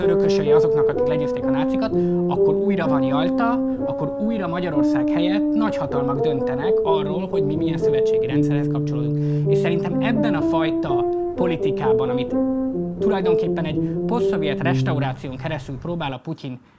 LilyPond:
\new Staff \with { instrumentName = "tuba" } { \time 4/4 \tempo 4 = 127 g4 a4 b4 c'4 | f4 g4 c'2 | cis'2 d'2 | cis'8 b8 ais8 b8 a8 g8 fis8 g8 |
e8 a4 d2~ d8 | g4 c'8 d'8 e'4 f'4 | b8 g8 a8 b8 c'4 f8 g8 | a8 f8 e8 f8 g4 c4 | }